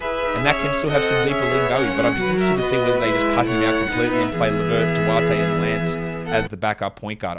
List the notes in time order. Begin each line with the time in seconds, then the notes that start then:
0.00 E4 G#4 B4 E5
0.24 D#4
0.44 C#4 C#5
0.86 C4 A4 D#5 F#5
1.28 C#4 G#4 C#5 E5
1.52 B3
1.73 A#3 C#4 F#5
1.94 G#3
2.16 F#3 F#4 B4
2.36 A#4 E5
2.56 B3 B4 D#5
2.99 G#3 E4 E5
3.43 A3 C#5 F#5
3.88 B3 D#4 B4
4.12 E5
4.31 E3 B3 G#4
6.24 A4 F#5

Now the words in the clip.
And that can still have some deeper league value. But I'd be interested to see whether they just cut him out completely and play Levert, Duarte, and Lance as the backup point guard.